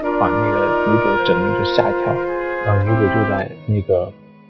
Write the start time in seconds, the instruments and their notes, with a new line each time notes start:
0.00 bassoon D4, clarinet F4, oboe A#4, flute D5
0.58 bassoon D#4
1.17 bassoon F4, flute C5
2.27 oboe G#4
2.85 clarinet C4, bassoon E4, oboe G4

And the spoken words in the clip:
把那个女主整个人就吓一跳，然后女主就在那个